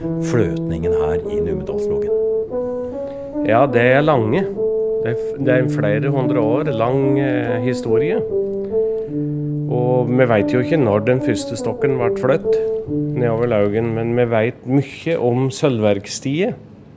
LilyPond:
\new Staff \with { instrumentName = "tuba" } { \time 4/4 \tempo 4 = 145 e2 a4 gis8 fis8 | gis4 a4 b4 cis'4 | d'4 b4 fis8 g8 a4~ | a4 d2 d'4 |
cis'4 d'4 b4 a4 | g4 a4 d2~ | d4 d'4 cis'4 d'8 cis'8 | b8 a8 g4 a4 d4 | }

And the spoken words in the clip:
fløtningen her i Numedalslågen. Ja, det er lange. Det er, en flere hundre år lang historie. Og vi veit jo ikke når den første stokken ble flytt nedover Laugen, men vi veit mye om sølvverkstiet.